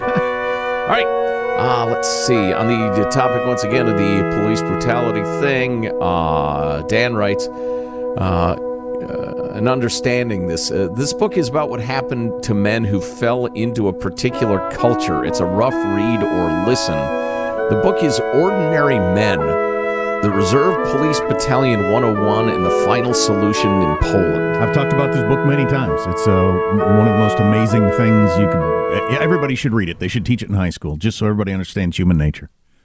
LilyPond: <<
  \new Staff \with { instrumentName = "trumpet" } { \time 4/4 \tempo 4 = 65 d''4 fis''4. e''8 dis''4 | e''2 fis''2~ | fis''1~ | fis''1~ |
fis''4 gis''2 fis''4~ | fis''4 e''4 cis''8 d''8 e''4 | d''4 cis''4 b'2 | cis''4 dis''4 e''4 cis''4 | }
  \new Staff \with { instrumentName = "horn" } { \time 4/4 b'4 cis''8 b'8 cis''4 b'4~ | b'1~ | b'1~ | b'1~ |
b'2 cis''2 | b'2 a'4. gis'8 | fis'4 e'8 fis'8 gis'2 | a'2 b'4. a'8 | }
  \new Staff \with { instrumentName = "trombone" } { \time 4/4 fis'1 | gis'2 dis'2~ | dis'1~ | dis'2.~ dis'8 e'8 |
fis'8 dis'8 e'2. | dis'4 e'2. | a8 b8 cis'8 d'8 e'2~ | e'4 fis'4 e'2 | }
  \new Staff \with { instrumentName = "tuba" } { \time 4/4 b4 ais2 b4 | e2 b2~ | b1~ | b2.~ b8 cis'8 |
dis'8 b8 e'8 dis'8 cis'8 b8 a4~ | a4 gis4 a8 b8 cis'4 | fis8 gis8 a4 e2 | a4 gis8 fis8 gis8 e8 a4 | }
>>